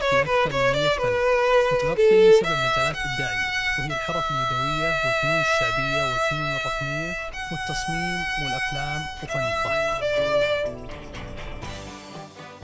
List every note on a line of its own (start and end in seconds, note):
0.00 0.24 C#5
0.25 0.49 B4
0.51 0.73 C#5
0.73 0.98 D5
0.98 1.95 B4
1.96 2.44 A4
2.44 2.92 E5
2.93 3.89 F#5
3.89 7.30 E5
7.33 9.28 F#5
9.28 10.01 E5
10.01 10.74 D5